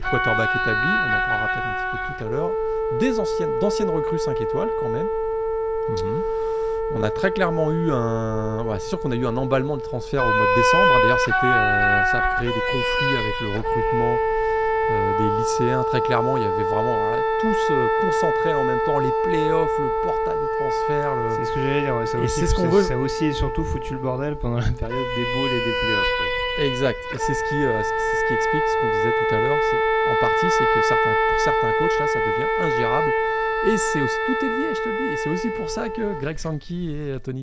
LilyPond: \new Staff \with { instrumentName = "oboe" } { \time 4/4 \tempo 4 = 53 fis'2 a'2~ | a'1~ | a'4 b'4 fis'4 b'4 | a'1~ |
a'1~ | a'2 b'2 | a'1~ | a'1 | }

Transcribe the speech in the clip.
quarterbacks établis, on en parlera peut-être un petit peu tout à l'heure, des anciennes, d'anciennes recrues 5 étoiles quand même. Mhm. On a très clairement eu un. c'est sûr qu'on a eu un emballement de transfert au mois de décembre. D'ailleurs, c'était, euh, ça a créé des conflits avec le recrutement des lycéens. Très clairement, il y avait vraiment voilà, tous concentrés en même temps, les playoffs, le portail des transferts. Le... C'est ce que j'allais dire. Ouais, ça et c'est ce qu'on veut. Ça aussi et surtout foutu le bordel pendant la période des bowls et des playoffs. Ouais. Exact. Et c'est ce qui, c'est ce qui explique ce qu'on disait tout à l'heure. C'est en partie, c'est que certains, pour certains coachs là, ça devient ingérable. Et c'est aussi, tout est lié, je te le dis. Et c'est aussi pour ça que Greg Sankey et Tony